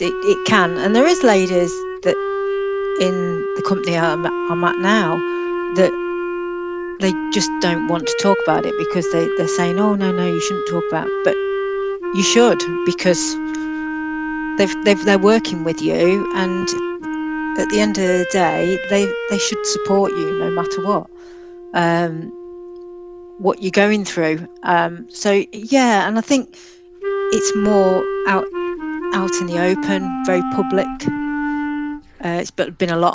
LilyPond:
\new Staff \with { instrumentName = "clarinet" } { \time 4/4 \tempo 4 = 60 fis'2 g'2 | f'2. dis'4 | ais'8 gis'8 g'4 gis'4 g'4 | f'4 dis'2. |
f'4 dis'4 c''4 ais'8 gis'8 | g'4 f'2.~ | f'2. g'4~ | g'8 f'16 dis'16 f'8 dis'16 d'16 c'4 d'4 | }